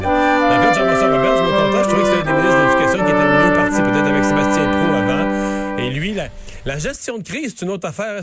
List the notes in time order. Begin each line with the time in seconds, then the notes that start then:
0.00 B3 D4 D5 G5
0.40 F5
0.74 C4 G4 E5
1.11 C5
1.48 G3 D5
1.85 F4 B4
2.23 C3 E4 G4 C5
2.95 F#3 D4 A4 D5
3.70 G3 G4 B4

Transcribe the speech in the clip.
Là. Dans le cas de Jean-François Roberge, au contraire, je trouvais que c'était un des ministres de l'Éducation qui était le mieux parti, peut-être avec Sébastien Prou avant. Et lui, la, la gestion de crise, c'est une autre affaire.